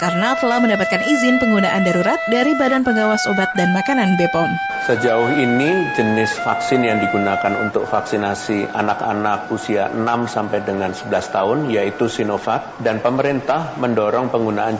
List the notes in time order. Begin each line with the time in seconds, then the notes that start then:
0.00 E5
2.84 F#5
3.55 G5
4.95 F#5
5.64 G#5
6.36 F5
7.74 F#5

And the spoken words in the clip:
karena telah mendapatkan izin penggunaan darurat dari Badan Pengawas Obat dan Makanan BPOM. Sejauh ini jenis vaksin yang digunakan untuk vaksinasi anak-anak usia 6 sampai dengan 11 tahun yaitu Sinovac dan pemerintah pemerintah mendorong penggunaan